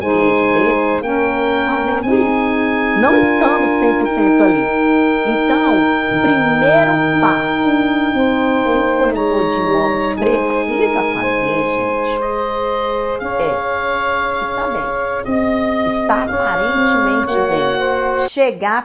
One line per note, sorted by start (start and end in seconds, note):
0.00 1.00 G#3
0.00 1.01 D#4
0.00 1.04 C5
0.00 1.02 G#5
1.00 2.02 A#3
1.00 2.03 C#4
1.00 2.04 A#4
1.00 2.02 G5
2.02 3.05 C4
2.02 3.06 D#4
2.02 3.04 G#4
2.02 4.04 G#5
3.04 4.05 D4
3.04 4.08 F4
3.04 8.12 A#4
4.04 6.08 D#4
4.04 12.21 D#4
4.04 9.13 G5
6.11 7.12 D#3
7.12 7.63 D#4
7.63 8.13 D4
8.13 8.64 C4
8.13 9.14 C5
8.65 9.14 A#3
9.14 9.65 G#3
9.14 10.15 C#5
9.14 10.16 A#5
9.65 10.16 G3
10.16 13.21 G#3
10.16 10.65 C5
10.16 12.20 G#5
10.65 11.15 A#4
11.21 13.22 C5
12.21 17.28 G#4
12.21 13.19 D#5
13.19 15.24 C#4
13.19 15.25 C#5
13.19 15.22 F5
15.24 16.27 C4
15.24 16.26 D#5
15.24 16.29 D#5
16.26 16.74 C#4
16.26 17.78 C#5
16.26 17.26 F5
16.74 17.25 C4
17.26 18.28 A#3
17.26 18.28 F#4
17.26 18.28 F#5
17.78 18.28 C5